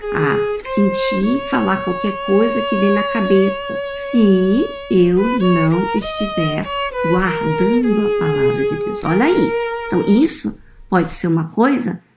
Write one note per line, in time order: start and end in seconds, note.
0.00 0.60 G#4
0.64 1.23 C5
1.23 5.13 C#5
5.16 5.40 B4
5.40 5.70 C#5
5.71 6.01 A#4
6.01 6.61 D#5
6.64 6.91 C#5
6.91 7.21 B4
7.26 7.82 A#4
7.82 9.02 G#4
9.03 10.23 A#4